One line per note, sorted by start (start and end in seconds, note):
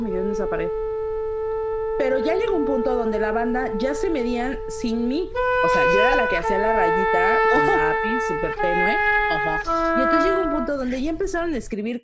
0.00 5.34 A4
5.34 6.41 B4
6.42 8.57 A4
8.57 9.64 G#4
9.65 10.72 E4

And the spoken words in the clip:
midió en esa pared. Pero ya llegó un punto donde la banda ya se medían sin mí. O sea, yo era la que hacía la rayita con lápiz súper tenue. Ajá. Y entonces llegó un punto donde ya empezaron a escribir